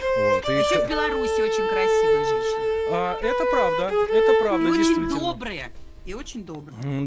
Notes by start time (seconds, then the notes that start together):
0.00 C5
0.43 D5
0.89 A4
3.21 B4
3.89 G#4
4.08 A4
4.50 E4